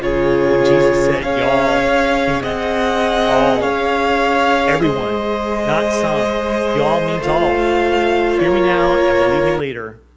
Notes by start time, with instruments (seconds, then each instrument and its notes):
0.00 cello C#3, viola F4, violin G#4 C#5
1.22 cello C#4, viola G#4, violin C#5 F5
2.43 cello C4, violin D#5 F#5
3.60 cello C#4, violin C#5 F5
4.80 cello G#3, violin C5 D#5
7.18 cello A3, viola F4, violin F5
8.38 cello A#3, violin A#4 C#5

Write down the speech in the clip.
When Jesus said y'all, he meant all, everyone, not some. Y'all means all. Hear me now and believe me later.